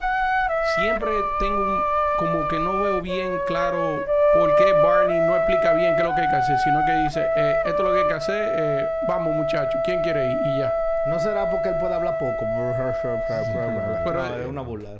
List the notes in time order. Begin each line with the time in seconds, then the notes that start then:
0.00 F#5
0.48 E5
0.99 D5
3.06 C#5
4.07 D5
5.07 E5
6.07 F#5
7.13 E5
7.63 D5
8.13 E5